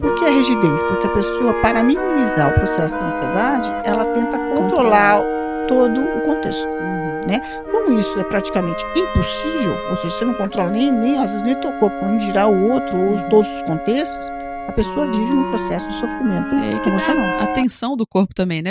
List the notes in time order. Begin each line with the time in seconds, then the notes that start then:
0.00 A#3 F4 A#4 D5
1.45 G#4
1.90 B3 D#4 F#4 D#5
2.42 A#3
2.88 G#3 B4 F5
3.82 A#3 D4 A#4
4.32 F#5
4.77 D#3 D#4
5.76 G5
7.63 D#4 G4 D#5
8.59 G#3 G#4 C5
10.48 C#4 C#5 F5
14.76 F#3 F#4 A#5
15.26 F4
15.73 G#3 D#4 G#5
16.21 C#4
16.69 D#4 C5
17.18 F#5